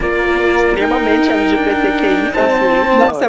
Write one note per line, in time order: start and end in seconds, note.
0.00 0.76 A#3
0.00 0.79 F4
0.00 2.32 A#4
0.00 0.79 D5
0.78 1.55 D#4
0.78 3.10 D#4
0.78 2.33 G5
1.55 2.33 D4
2.32 3.10 C4
2.32 3.10 C5
2.32 3.10 A5